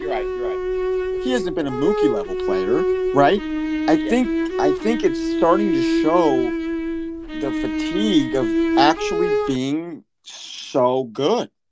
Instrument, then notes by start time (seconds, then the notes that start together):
viola
0.00 F#4
1.67 G#4
2.25 F#4
3.36 D#4
4.23 E4
4.49 F#4
4.80 D#4
5.04 E4
7.28 D#4
8.39 E4
8.96 G#4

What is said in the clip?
You're right. You're right. Which He hasn't been a Mookie level player, right? I Yeah. think I think it's starting to show the fatigue of actually being so good.